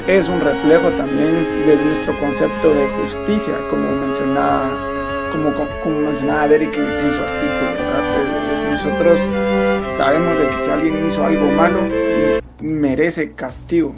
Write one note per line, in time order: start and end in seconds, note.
0.00 1.03 A#3
0.00 1.05 C#4
0.00 1.02 A#4
0.00 1.04 F#5
1.02 2.06 C4
1.02 2.06 D#4
1.02 2.05 G#4
1.02 3.11 G#5
2.06 3.11 G#3
2.06 5.68 G#4
2.06 3.11 C5
3.11 5.70 C#4
3.11 6.73 C#5
3.11 6.71 E5
5.69 6.75 A3
5.69 7.75 A4
6.71 7.23 D4
6.71 8.81 D5
6.71 7.75 F5
7.23 7.75 C4
7.75 8.26 B3
7.75 8.78 D4
7.75 9.31 G5
8.26 8.78 A3
8.78 9.84 G3
8.78 11.37 G4
8.78 9.29 C5
9.29 9.81 B4
9.29 9.81 F5
9.81 10.88 C4
9.81 10.86 C5
9.81 10.84 E5
10.88 11.91 G3
10.88 11.90 B4
10.88 11.89 D5
11.39 12.40 E4
11.89 12.40 A3
11.89 12.40 A4
11.89 12.40 C5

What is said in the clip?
Es un reflejo también de nuestro concepto de justicia, como mencionaba, como, como mencionaba Derek en, su artículo, ¿verdad? Es, nosotros sabemos de que si alguien hizo algo malo, merece castigo.